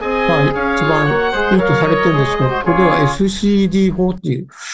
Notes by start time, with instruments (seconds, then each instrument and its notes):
0.00 bassoon C4, trombone G#4, oboe D#5 G#5
0.54 bassoon C#4, oboe C#5 F5
0.80 bassoon F4
1.05 bassoon A#3, trombone F#4, oboe F#5
1.31 bassoon G#3, trombone G#4, oboe C5
1.55 bassoon F#3, trombone A#4, oboe C#5 F5
1.84 oboe D#5
2.12 bassoon G#3, trombone G#4
2.40 oboe C5
2.49 trombone F#4
2.62 bassoon C#3, trombone F4, oboe G#4 C#5